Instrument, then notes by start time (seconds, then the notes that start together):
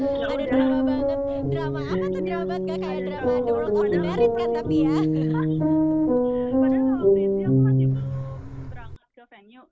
tuba
0.00 C#4
0.49 C4
0.97 C#4
1.43 C#3
1.89 F#3
3.23 B3
3.45 A#3
3.65 G#3
3.90 F3
4.17 A#3
4.65 D#3
5.60 D#4
6.07 B3
6.51 C4
7.02 G3
7.45 C3